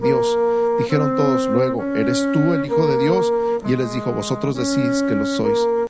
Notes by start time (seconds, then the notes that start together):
0.00 A#3
0.88 C4
1.76 C#4
2.68 A#3
3.63 G#3
4.52 C#4
5.42 A#3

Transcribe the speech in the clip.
Dios. Dijeron todos luego, ¿eres tú el Hijo de Dios? Y él les dijo, vosotros decís que lo sois,